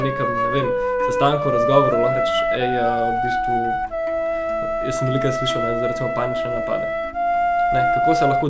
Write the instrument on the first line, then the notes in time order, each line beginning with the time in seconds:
flute
0.00 C#5
0.62 B4
1.28 D5
1.91 E5
2.58 F#5
3.90 E5
7.13 F5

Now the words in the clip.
nekem, ne vem, sestanku, razgovoru, lahko rečeš, hej, v bistvu, jaz sem veliko slišal, ne, za recimo panične napade. Ne, kako se lahko